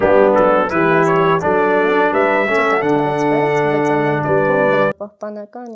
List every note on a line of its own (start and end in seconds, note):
0.00 0.37 G3
0.00 0.69 B3
0.00 0.70 D4
0.00 0.33 G4
0.34 0.71 F#3
0.34 0.70 A4
0.69 1.42 E3
0.69 1.39 E4
0.69 1.42 G4
0.69 1.05 B4
1.06 1.41 C#5
1.40 2.12 F#3
1.40 2.46 D4
1.40 2.12 A4
1.40 2.13 D5
2.12 2.47 G3
2.12 2.47 B4
2.12 2.82 E5
2.47 2.82 A3
2.47 2.80 C#4
2.47 4.24 A4
2.80 4.23 D3
2.80 4.92 D4
2.80 4.23 F#5
4.23 4.92 G3
4.23 4.92 B4
4.23 4.92 D5